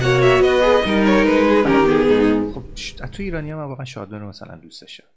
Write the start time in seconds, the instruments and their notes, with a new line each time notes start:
0.00 cello A#3, viola F#4, violin C#5 F#5
0.21 violin E5
0.39 cello B3, violin B4 D#5
0.61 viola G#4
0.84 cello G3, viola D#4, violin A#4
1.05 violin C#5
1.25 cello G#3, violin B4
1.48 violin G#4
1.63 cello D#3, viola C#4, violin G4 A#4
1.85 viola B3, violin G#4
2.08 cello G#2, violin D#4